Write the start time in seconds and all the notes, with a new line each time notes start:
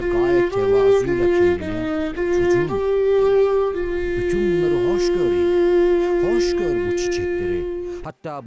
0.00 F4
0.51 G4
1.05 F4
1.60 D#4
2.15 F4
2.68 G4
3.74 F4